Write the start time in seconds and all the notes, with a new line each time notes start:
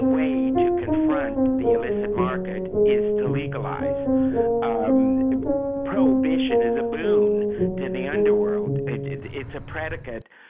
0.00 C4
0.55 F4
0.87 D#4
1.09 C#4
1.35 C4
1.63 A#3
1.87 G#3
2.16 F#3
2.73 G#3
3.25 C#3
3.79 C#4
4.05 C4
4.34 A#3
4.86 C4
5.45 C#4
5.95 C4
6.49 A#3
7.02 G#3
7.58 F#3
8.12 G#3
8.66 C#3